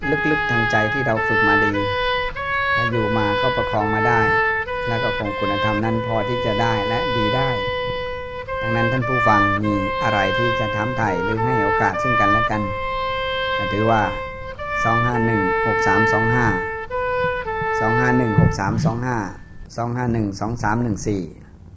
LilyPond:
\new Staff \with { instrumentName = "oboe" } { \time 4/4 \tempo 4 = 103 gis'2 a'4 b'4 | cis''4 b'4. a'4. | b'4 c''4 b'2~ | b'2~ b'8 c''4 d''8~ |
d''8 c''2~ c''8 ais'8 a'8~ | a'8 d''4 c''2~ c''8~ | c''4 d''4 a'2~ | a'4 b'4 a'2 | }